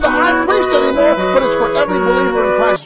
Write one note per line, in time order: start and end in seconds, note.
0.00 0.47 B2
0.00 0.24 D#4
0.00 0.45 F#4
0.00 0.24 B4
0.24 0.47 E4
0.24 0.46 C#5
0.46 0.70 B3
0.46 0.93 F#4
0.46 1.86 B4
0.46 0.93 D#5
0.70 0.93 A#3
0.93 1.16 G#3
0.93 1.16 E4
0.93 1.17 E5
1.16 1.39 F#3
1.16 1.40 F#4
1.16 1.39 D#5
1.39 1.86 E3
1.39 1.86 G#4
1.39 2.32 C#5
1.87 2.33 F#3
1.87 2.76 F#4
1.87 2.33 A#4
2.34 2.76 B3
2.34 2.76 B4
2.34 2.76 D5